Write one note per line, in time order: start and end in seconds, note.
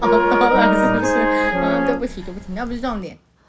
0.00 0.25 A#3
0.00 0.50 F4
0.00 1.02 A#4
0.00 0.48 C#5
0.25 0.50 G#3
0.48 1.02 G3
0.48 1.51 D#4
0.48 0.99 D#5
1.01 1.51 G#3
1.01 2.03 G#4
1.01 1.50 C5
1.50 2.01 F3
1.50 2.01 C#4
1.50 2.00 C#5